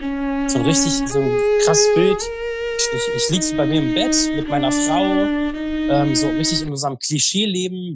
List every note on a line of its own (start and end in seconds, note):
0.00 1.10 C#4
1.10 2.20 G#4
2.20 3.31 A#4
3.34 4.45 D#4
4.46 5.53 D4
5.53 6.64 D#4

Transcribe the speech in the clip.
So ein richtig, so ein krasses Bild. Ich, ich, ich lieg bei mir im Bett mit meiner Frau, ähm, so richtig in unserem Klischee-Leben.